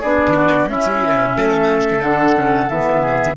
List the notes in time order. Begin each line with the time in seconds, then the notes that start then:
0.00 B3 D4 G#4 D5
0.35 F#4
0.67 C#4 E4 E5
1.36 A3 A4
2.01 D3 D4 F#5
2.34 C#4
2.69 E3 B3 E5
3.02 G#4